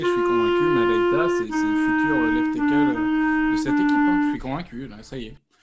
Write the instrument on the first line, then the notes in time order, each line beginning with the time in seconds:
clarinet
0.00 F4
1.49 D#4
2.56 D4
2.93 D#4
3.64 D4